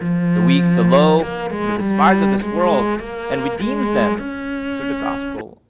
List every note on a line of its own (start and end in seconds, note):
0.00 1.20 F3
1.21 1.50 A#3
1.50 1.79 G#3
1.79 2.39 G3
2.42 2.99 G#3
2.99 3.59 A#3
3.60 4.18 G#3
4.18 5.38 C#4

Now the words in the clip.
the weak, the low, and the despised of this world and redeems them through the gospel